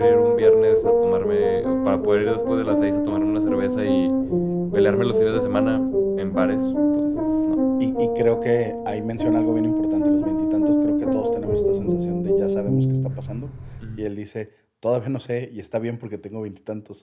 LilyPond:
\new Staff \with { instrumentName = "tuba" } { \time 4/4 \tempo 4 = 147 ais4 a4 ais4 gis8 ais8 | c'4 gis8 ais8 c'8 d'4 dis'8~ | dis'8 b4 c'4 f4 g8~ | g8 a8 b8 c'4 g4 c'8~ |
c'8 d'4 dis'4 c'4 ais8~ | ais2~ ais8 dis'4.~ | dis'8 d'8 dis'4 d'4 c'8 ais8 | gis8 g8 f4 g4 c4 | }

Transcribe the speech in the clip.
ir un viernes a tomarme, para poder ir después de las seis a tomarme una cerveza y pelearme los fines de semana en bares, pues no. Y, y creo que ahí menciona algo bien importante. Los veintitantos, creo que todos tenemos esta sensación de ya sabemos qué está pasando. Y él dice, todavía no sé y está bien porque tengo veintitantos.